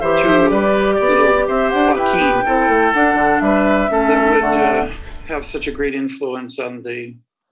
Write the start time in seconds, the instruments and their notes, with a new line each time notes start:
0.00 bassoon E3, clarinet G4, oboe C5, flute E5
0.26 bassoon F3
0.49 bassoon G3, oboe B4, flute D5
0.95 bassoon B3, oboe D5
1.47 bassoon C4, oboe C5, flute E5
1.69 bassoon D4, flute F#5
1.95 bassoon E4, oboe B4, flute G5
2.18 bassoon B3
2.45 bassoon C4, clarinet E4, oboe A4
2.68 bassoon A3
2.93 clarinet D4, bassoon D4, flute F#5
3.14 bassoon D3
3.39 bassoon G3, oboe B4, flute E5
3.88 bassoon A3, clarinet C#4, oboe A4
4.37 bassoon D3, clarinet A3, flute F#5